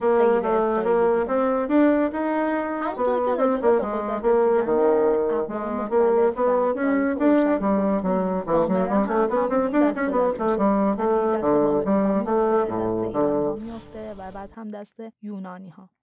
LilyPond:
\new Staff \with { instrumentName = "bassoon" } { \time 4/4 \tempo 4 = 142 ais4 a4 ais4 c'4 | d'4 dis'2 b4 | c'8 ais8 gis4 ais4 dis4~ | dis4 gis4 ais4 b4 |
cis'4 d'4 g4 fis4 | e8 fis8 g8 a8 b8 c'8 d'8 cis'8 | b8 a8 g4 a4 d4 | g4 a4 a,4 d4 | }